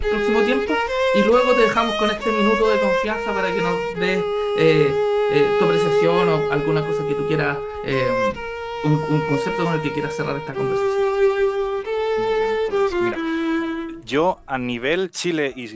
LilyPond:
\new Staff \with { instrumentName = "violin" } { \time 4/4 \tempo 4 = 137 gis'4. ais'8 c''4 cis''4 | dis''4 cis''4 c''4 ais'4~ | ais'4 gis'2.~ | gis'1~ |
gis'2 c''4 ais'4~ | ais'1 | g'2. a'4~ | a'4 g'8 f'8 e'2 | }